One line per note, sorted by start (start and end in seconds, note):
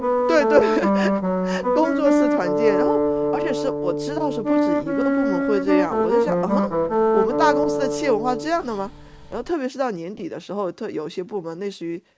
0.00 0.38 B3
0.38 0.78 A3
0.81 1.21 G3
1.21 1.62 F#3
1.62 1.81 B3
1.81 2.01 C#4
2.03 2.41 D4
2.41 4.43 D3
4.43 4.83 D4
4.84 5.65 C#4
5.65 5.85 D4
5.90 6.08 A3
6.08 6.26 A#3
6.26 6.46 F3
6.47 6.67 G3
6.69 6.88 E3
6.88 7.27 A3
7.27 8.49 D3